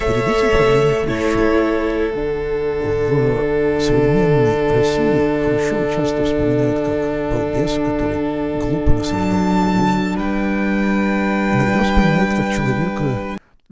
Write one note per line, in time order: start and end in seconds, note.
0.00 2.13 A3
0.00 1.06 A4
0.00 1.06 C#5
0.00 1.06 E5
1.06 2.13 E4
1.06 10.15 A4
1.06 2.14 C#5
2.14 9.10 D3
2.14 13.38 D4
2.14 9.08 F#5
9.08 10.17 F#3
9.08 10.15 A5
10.15 13.38 G3
10.15 13.37 B4
10.15 13.38 G5